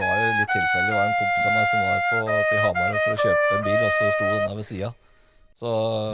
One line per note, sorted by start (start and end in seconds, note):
0.00 0.45 G#5
0.48 0.91 F#5
0.91 2.26 F5
2.26 2.71 D#5
2.74 2.92 F5
2.92 3.15 D#5
3.17 3.62 D5
3.62 4.52 D#5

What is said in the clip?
var jo litt tilfeldig. Det var en kompis av meg som var på, i Hamar for å kjøpe en bil, og så sto den der ved sida. Så